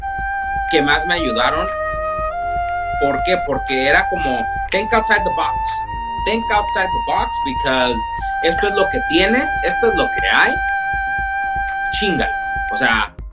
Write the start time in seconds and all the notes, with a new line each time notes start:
0.00 G5
1.16 D#5
2.30 F5
3.51 G5
4.72 A5
5.85 A#5
8.20 G5